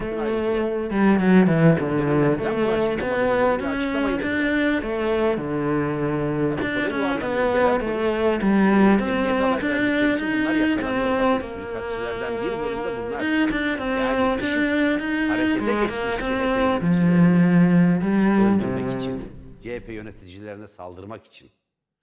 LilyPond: \new Staff \with { instrumentName = "cello" } { \time 4/4 \tempo 4 = 100 a4. g8 fis8 e8 d4 | a4 b4 cis'4 d'4 | a4 d2 d'8 cis'8 | b4 a4 g4 c'4 |
d'4 dis'4 c'4 ais4~ | ais2 dis'8 d'8 c'4 | d'4 dis'4 gis8 ais8 c'4 | f2 g4 c4 | }